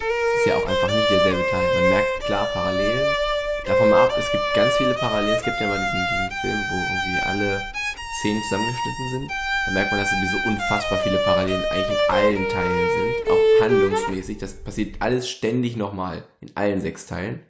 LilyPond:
\new Staff \with { instrumentName = "violin" } { \time 4/4 \tempo 4 = 136 ais'4. c''8 d''4 c''4~ | c''4 d''2.~ | d''16 c''4 d''2 dis''8.~ | dis''16 f''2 g''4.~ g''16~ |
g''4. gis''8 ais''2~ | ais''4 g''2. | f''8 dis''8 d''4 dis''4 d''8 c''8 | ais'2 a'4 g'8 a'16 ais'16 | }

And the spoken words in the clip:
Es ist ja auch einfach nicht derselbe Teil. Man merkt klar Parallelen. Davon mal ab, es gibt ganz viele Parallelen. Es gibt ja mal diesen, diesen Film, wo irgendwie alle Szenen zusammengeschnitten sind. Da merkt man, dass sowieso unfassbar viele Parallelen eigentlich in allen Teilen sind. Auch handlungsmäßig. Das passiert alles ständig nochmal in allen sechs Teilen.